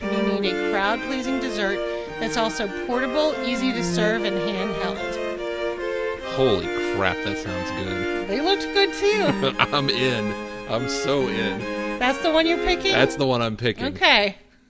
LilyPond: <<
  \new Staff \with { instrumentName = "violin" } { \time 4/4 \tempo 4 = 145 d''4 f''4 g''4 f''8 dis''8 | d''4 g''2 dis''4 | f''4. dis''8 d''4 dis''4 | f''8 dis''8 d''4 c''4 dis''4 |
f''4 g''4 a''4 f''4 | g''2 ais''4 gis''4~ | gis''2 f''4 g''4 | gis''4 g''4 f''4 g''4 | }
  \new Staff \with { instrumentName = "violin" } { \time 4/4 ais'4 a'4 c''2 | ais'2. c''4~ | c''4 ais'8 a'8 ais'2 | c''4 ais'4 a'4 c''4 |
ais'2 c''4 ais'4~ | ais'2. c''4~ | c''2 gis'4 ais'4 | c''4 cis''4 gis'4 ais'4 | }
  \new Staff \with { instrumentName = "viola" } { \time 4/4 g'4 f'4 dis'4 f'4~ | f'4 dis'4. f'8 g'4 | c'4 f'2 g'4 | f'2. g'4 |
f'4 dis'2 f'4 | dis'1~ | dis'2 cis'2 | dis'4 cis'8 dis'8 f'4 e'4 | }
  \new Staff \with { instrumentName = "cello" } { \time 4/4 g4 d'4 c'8 ais8 a4 | ais4 dis4 dis'8 d'8 c'8 ais8 | a8 g8 f4 ais4 a8 g8 | a4 ais4 f'4 c'4 |
d'4 dis'4 c'4 d'4 | dis'2 g4 gis4~ | gis2 cis'4 g4 | gis4 ais4 c'2 | }
>>